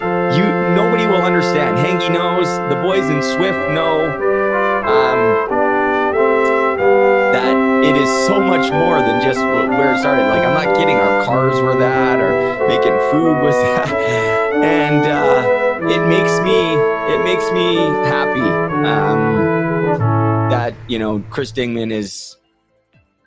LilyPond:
<<
  \new Staff \with { instrumentName = "trumpet" } { \time 4/4 \tempo 4 = 93 f''1~ | f''8 e''2 d''4 c''8~ | c''8 d''4 e''4 f''4 e''8~ | e''4 f''8 g''4 e''8 f''8 g''8~ |
g''8 f''4 e''2~ e''8~ | e''8 dis''4 e''4 fis''4 e''8~ | e''8 d''4 cis''2 d''8~ | d''4 cis''8 b'4. a'4 | }
  \new Staff \with { instrumentName = "horn" } { \time 4/4 c''1~ | c''2~ c''8 b'4 a'8~ | a'8 g'2.~ g'8~ | g'2.~ g'8 c''8~ |
c''8 b'4 g'2 c''8~ | c''8 b'4 a'2 b'8~ | b'8 gis'4 a'2~ a'8~ | a'8 gis'8 a'4. gis'8 e'4 | }
  \new Staff \with { instrumentName = "trombone" } { \time 4/4 a'1~ | a'8 g'2~ g'8 f'8 e'8~ | e'8 d'4 c'4 b4 c'8~ | c'4. d'4 c'8 d'8 e'8~ |
e'8 d'4 c'4 e'4 fis'8~ | fis'4. e'4 d'4 b8~ | b8 e'2. d'8~ | d'8 e'8 fis'4 e'8. d'16 cis'4 | }
  \new Staff \with { instrumentName = "tuba" } { \time 4/4 f1~ | f8 c'4 cis'4 g4 a8~ | a8 b4 a4 g4 c'8~ | c'4. b4 c'4. |
f8 g4 c4 c'8 b8 a8~ | a8 b4 cis'4 d'4 gis8~ | gis8 e4 a4 gis4 fis8~ | fis8 e8 d4 e4 a,4 | }
>>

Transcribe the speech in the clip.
you, nobody will understand. Hangy knows, the boys in Swift know um, that it is so much more than just w- where it started. Like, I'm not kidding. Our cars were that, or making food was that. And uh, it makes me, it makes me happy. Um, that you know Chris Dingman is